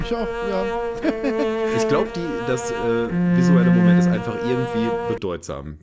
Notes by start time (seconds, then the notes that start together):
0.00 A#3
1.05 A3
2.06 A#3
3.10 F3
4.15 A#3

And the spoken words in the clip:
Ich auch, ja. Ich glaube, die, das äh, visuelle Moment ist einfach irgendwie bedeutsam.